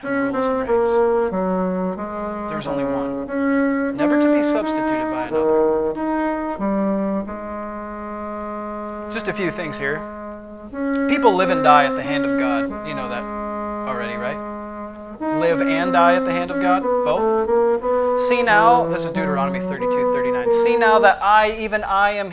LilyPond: \new Staff \with { instrumentName = "bassoon" } { \time 4/4 \tempo 4 = 91 cis'8 c'8 ais4 fis4 gis4 | cis4 cis'4 d'4 dis'4 | dis4 dis'4 g4 gis4~ | gis1~ |
gis16 cis'4 c'4 cis'4 gis8.~ | gis2. dis'8 cis'8 | c'4 cis'8 b8 a8 ais8 b4 | e4 fis4 b4 ais4 | }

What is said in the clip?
who rules and reigns. There's only one, never to be substituted by another. Just a few things here. People live and die at the hand of God. You know that already, right? Live and die at the hand of God, both. See now, this is Deuteronomy 32 39. See now that I, even I, am